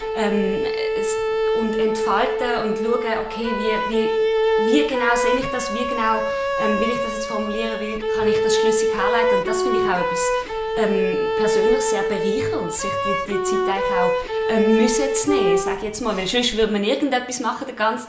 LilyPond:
\new Staff \with { instrumentName = "violin" } { \time 4/4 \tempo 4 = 122 a'1~ | a'2. b'4 | a'2 b'4 cis''4~ | cis''1~ |
cis''16 a'2 b'4 fis'8.~ | fis'16 b'4 a'2~ a'8.~ | a'2 cis''4 fis'4 | b'4 a'2 g'4 | }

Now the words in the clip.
ähm, und entfalten und schauen, okay, wie, wie, wie genau sehe ich das, wie genau ähm, will ich das jetzt formulieren, wie kann ich das schlüssig herleiten und das finde ich auch etwas ähm, persönlich sehr bereichernd, sich die, die Zeit eigentlich auch ähm, müssen zu nehmen, sage jetzt mal, weil sonst würde man irgendetwas machen den ganzen